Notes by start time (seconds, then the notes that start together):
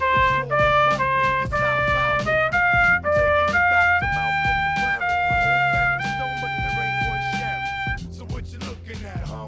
0.00 C5
0.50 D5
0.98 C5
1.51 D5
2.25 D#5
2.52 F5
3.04 D5
3.52 F5
4.01 G5
4.99 F5
5.98 G5